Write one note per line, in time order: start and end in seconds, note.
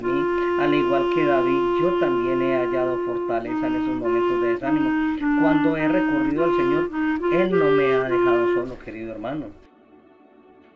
0.00 3.44 F4
3.44 4.00 D#4
4.00 4.58 F4
4.61 5.18 D#4
5.18 5.75 D4
5.75 6.33 D#4
6.34 6.89 F4
6.89 7.18 D#4
7.19 7.48 F4
7.48 8.06 G4
8.06 8.64 F4